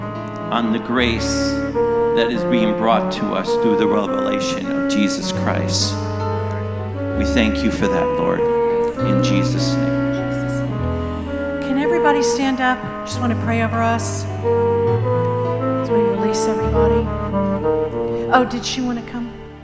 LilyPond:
\new Staff \with { instrumentName = "bassoon" } { \time 4/4 \tempo 4 = 104 gis2 cis'4 ais4 | f4 fis8 gis8 ais4 c'4 | cis'4 fis4 gis2 | cis'4. b4 ais4 c'8~ |
c'8 cis'2 gis4 cis'8~ | cis'8 ais4 gis2~ gis8~ | gis4 ais4 b4 c'8 ais8 | a4 ais8 gis8 g8 dis8 ais,4 | }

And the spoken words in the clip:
on the grace that is being brought to us through the revelation of Jesus Christ. We thank you for that, Lord, in Jesus' name. Can everybody stand up? Just want to pray over us as we release everybody. Oh, did she want to come?